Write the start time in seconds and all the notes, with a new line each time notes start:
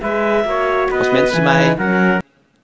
0.00 G#3 G#4 B4 E5
0.44 A#3 F#4 C#5
0.90 B3 B4 D#5
1.31 E3 E4 G#5
1.55 D#4
1.77 F#3 C#4 A#4 F#5